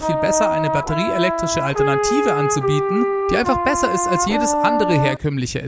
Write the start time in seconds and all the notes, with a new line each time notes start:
0.00 D#4
0.87 E4
1.75 G#4
2.61 G4
3.44 F4
4.31 D4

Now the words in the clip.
viel besser, eine batterieelektrische Alternative anzubieten, die einfach besser ist als jedes andere herkömmliche